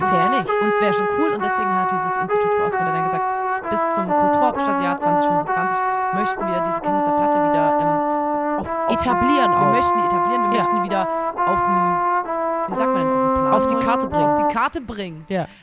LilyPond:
\new Staff \with { instrumentName = "trombone" } { \time 4/4 \tempo 4 = 132 fis'4 gis'2 fis'4~ | fis'4 gis'4 fis'2 | e'4 d'4 cis'4 d'4 | fis'2 e'4 d'4~ |
d'2. e'4 | f'1 | e'4 f'2 e'4 | c'2. d'4 | }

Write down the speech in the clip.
bisher nicht. Und es wäre schon cool und deswegen hat dieses Institut für Ostmoderne gesagt, bis zum Kulturhauptstadtjahr 2025 möchten wir diese Chemnitzer Platte wieder ähm, auf, auf Etablieren wir auch. möchten die etablieren, wir Ja. möchten die wieder auf dem, wie sagt man denn, auf dem Plan Auf die holen? Karte bringen. Auf die Karte bringen. Ja.